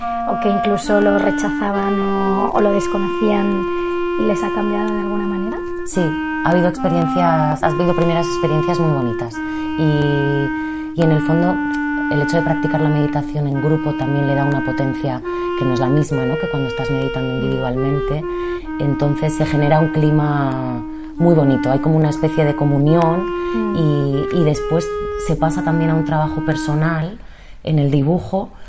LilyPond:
\new Staff \with { instrumentName = "clarinet" } { \time 4/4 \tempo 4 = 71 ais4 d'4 g'4 f'4~ | f'2. dis'4 | c'4 f'2 dis'4~ | dis'4 d'2. |
dis'2 f'4 ais'4~ | ais'4 g'8 f'8 dis'2~ | dis'4 d'4 dis'4 f'4~ | f'8 g'8 gis'4 d'4 dis'4 | }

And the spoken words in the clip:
o que incluso lo rechazaban o, o lo desconocían y les ha cambiado de alguna manera. Sí, ha habido experiencias, ha habido primeras experiencias muy bonitas y y en el fondo, el hecho de practicar la meditación en grupo también le da una potencia que no es la misma ¿no? que cuando estás meditando individualmente. Entonces se genera un clima muy bonito, hay como una especie de comunión mm. y, y, después se pasa también a un trabajo personal en el dibujo,